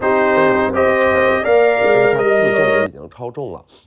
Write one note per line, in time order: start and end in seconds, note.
0.00 1.43 C4
0.00 0.73 D#4
0.00 0.73 G4
0.00 0.73 C5
0.73 1.43 G4
0.73 1.42 C5
0.73 1.44 D#5
1.42 1.80 A#3
1.42 2.86 A#4
1.42 2.14 D5
1.42 2.17 F5
1.83 2.17 G#3
2.17 2.86 G3
2.17 2.86 D#5
2.17 2.53 D#5
2.53 2.86 C#5